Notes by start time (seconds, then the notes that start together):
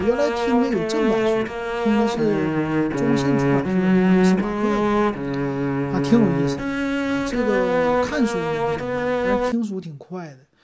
0.00 A#3
0.73 A3
1.46 A#3
2.17 D#3
2.93 C#3
3.64 F#3
4.40 G#3
5.14 C#3
6.58 C#4
7.34 B3
8.08 A#3
8.79 B3